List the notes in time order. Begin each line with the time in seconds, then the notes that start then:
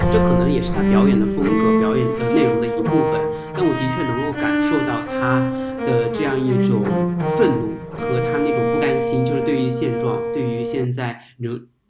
0.00 F3
0.73 G3
1.47 A3
2.18 A#3
2.86 D#3
3.61 D#4
4.34 D4
5.06 C4
5.78 A#3
6.14 G#3
6.50 G3
6.88 F3
7.20 D#3
7.97 A#3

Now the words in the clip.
这可能也是他表演的风格、表演的内容的一部分。但我的确能够感受到他的这样一种愤怒和他那种不甘心，就是对于现状，对于现在人。